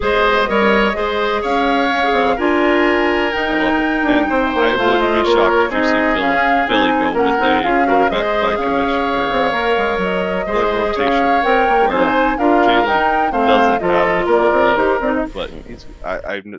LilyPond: <<
  \new Staff \with { instrumentName = "flute" } { \time 4/4 \tempo 4 = 126 dis''2. f''4~ | f''4 gis''2 g''4~ | g''2 f''8 dis''8 cis''4 | dis''4 f''4 gis''4 fis''4 |
f''4 dis''4 f''2~ | f''4 dis''2 f''4 | g''4 gis''4 f''4 g''4 | f''4 dis''4 d''4 c''8 d''16 dis''16 | }
  \new Staff \with { instrumentName = "oboe" } { \time 4/4 c''4 cis''4 c''4 cis''4~ | cis''4 ais'2.~ | ais'4 c''2 ais'4 | gis'2. ais'4 |
gis'8 ais'8 c''4 cis''2~ | cis''2 c''4 cis''4~ | cis''4 c''4 ais'2 | c''4 a'4 ais'2 | }
  \new Staff \with { instrumentName = "clarinet" } { \time 4/4 gis'4 ais'4 gis'2 | cis'16 gis'8. f'2 dis'4~ | dis'2 f'2 | dis'4 cis'4 dis'4 cis'8 dis'8 |
f'8 fis'8 gis'2. | ais'2 gis'2 | ais'4 dis'4 f'4 dis'4 | c'4 f'2 g'8 dis'8 | }
  \new Staff \with { instrumentName = "bassoon" } { \time 4/4 gis4 g4 gis4 cis'4~ | cis'8 c'8 d'2 dis'4~ | dis'8 d'8 c'8 ais8 a4 ais4 | c'4 cis'4 c'4 ais8 c'8 |
cis'4 gis4 cis'4. c'8 | ais8 gis8 fis4 gis4 cis'4 | c'8 ais8 c'4 d'4 dis'4 | a4 f4 ais8 c'8 dis'8 c'8 | }
>>